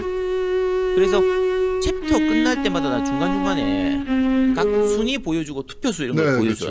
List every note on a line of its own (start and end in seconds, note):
0.00 2.02 F#4
2.02 2.52 D#4
2.54 4.05 C#4
4.06 4.56 C4
4.56 5.06 G#3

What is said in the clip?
네. 그래서 챕터 끝날 때마다 나 중간 중간에 각 순위 보여주고 투표수 이런 걸 네, 보여줘요.